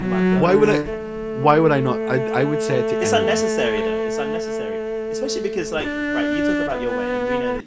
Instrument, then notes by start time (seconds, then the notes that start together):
cello
0.00 F#3
0.44 D3
0.85 A3
5.83 D4
6.70 B3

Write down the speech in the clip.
my god. Why would I? Why would I not? I I would say it to It's anyone. unnecessary though. It's unnecessary, especially because like right, you talk about your weight, and we know that